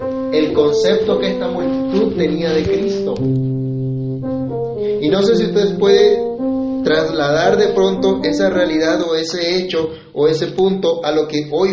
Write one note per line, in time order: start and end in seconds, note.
0.00 0.53 C4
0.54 1.07 A3
1.08 1.58 B3
1.58 2.11 C4
2.15 2.64 F3
2.64 3.17 G3
3.18 4.22 C3
4.22 4.49 C4
4.50 4.74 A#3
4.74 5.01 G#3
5.06 5.30 G3
5.30 5.84 F3
5.84 6.37 A#3
6.37 6.89 C4
6.89 7.42 C#4
7.43 7.96 A#3
7.96 8.20 C4
8.20 8.47 D4
8.52 9.03 D#4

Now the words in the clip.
el concepto que esta multitud tenía de Cristo. Y no sé si ustedes puede trasladar de pronto esa realidad o ese hecho o ese punto a lo que hoy